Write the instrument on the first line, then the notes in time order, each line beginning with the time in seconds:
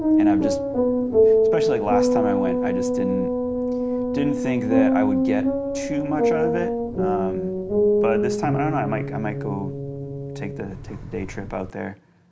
tuba
0.00 D#4
0.41 C#4
0.74 B3
1.12 A3
1.88 B3
4.69 C4
5.43 C#4
6.18 A#3
6.96 F#3
7.69 G#3
8.44 C#3